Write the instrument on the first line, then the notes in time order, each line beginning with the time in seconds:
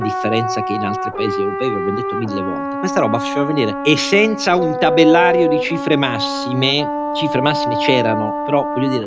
trombone
0.00 F#4
1.15 G4
2.25 C#4
4.56 B3
5.67 C#4
6.76 D4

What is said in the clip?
differenza che in altri paesi europei, vi abbiamo detto mille volte. Questa roba faceva venire e senza un tabellario di cifre massime cifre massime c'erano, però voglio dire,